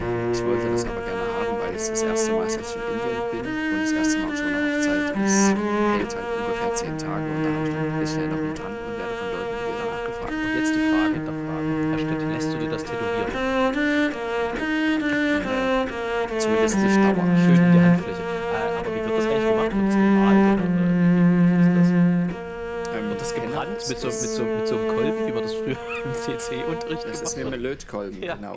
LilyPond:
\new Staff \with { instrumentName = "cello" } { \time 4/4 \tempo 4 = 70 ais,4 ais4 a4 ais4 | dis'4 d'4 g8 gis8 ais4 | dis2 ais2 | dis'4 dis2 ais8 c'8 |
d'8 ais8 dis'8 d'8 c'8 ais8 a8 g8 | f4 ais4 a4 g4 | f2 ais2 | a2 ais2 | }